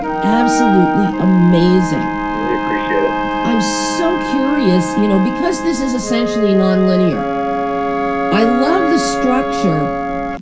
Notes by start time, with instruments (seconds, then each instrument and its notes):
0.00 clarinet D#4, bassoon D#4, oboe A#4
0.07 flute G5
1.11 bassoon G#3, oboe C5, flute G#5
6.02 clarinet G#4, flute D#5
7.10 bassoon C#4, oboe C#5, flute F5